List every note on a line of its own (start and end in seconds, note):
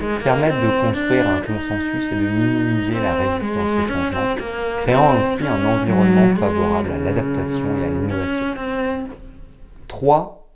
0.00 0.20 G#3
0.20 0.44 A#3
0.49 0.94 C4
0.94 1.43 D4
1.46 2.93 D#4
2.93 3.40 C4
3.40 3.89 G#3
3.89 4.12 C#4
4.12 4.37 C4
4.39 4.88 A#3
4.89 5.38 C4
5.41 5.87 C#4
5.87 6.36 F#3
6.36 6.85 G#3
6.87 8.09 C#3
8.09 8.56 C#4
8.56 9.05 C4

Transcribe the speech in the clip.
permettent de construire un consensus et de minimiser la résistance au changement, créant ainsi un environnement favorable à l'adaptation et à l'innovation. 3.